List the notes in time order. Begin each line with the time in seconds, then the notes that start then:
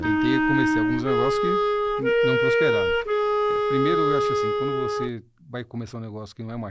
0.00 D#4
1.03 G#4
2.02 A#4
3.05 G#4